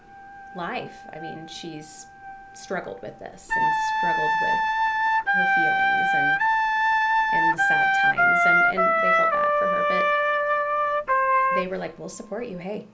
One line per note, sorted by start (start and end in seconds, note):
0.00 3.49 G5
3.49 5.24 A5
5.25 6.39 G5
6.39 7.55 A5
7.56 8.15 G5
8.16 8.74 F5
8.76 9.31 E5
9.31 11.05 D5
11.08 11.66 C5